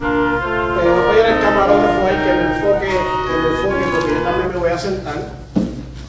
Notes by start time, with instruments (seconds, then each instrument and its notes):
0.00 bassoon A#3, clarinet D4, oboe F4, flute A#4
0.39 bassoon A3, clarinet F4, flute C5
0.82 bassoon A#3, oboe A#4, flute D5
1.22 bassoon C4, clarinet D#4, oboe A4, flute D#5
1.62 bassoon D4, clarinet F4, oboe A#4, flute F5
2.03 clarinet D#4, bassoon D#4, flute G5
2.64 flute D#5
2.73 flute F#5
2.85 clarinet F#4, oboe D#5, flute A#5
3.26 bassoon B3, flute G#5
3.65 bassoon C#4, clarinet F4, oboe C#5
3.89 bassoon B3
4.07 bassoon A#3, oboe B4
4.30 bassoon G#3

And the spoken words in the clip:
Eh, voy a pedir al camarógrafo ahí que me enfoque, que me enfoque, porque yo también me voy a sentar.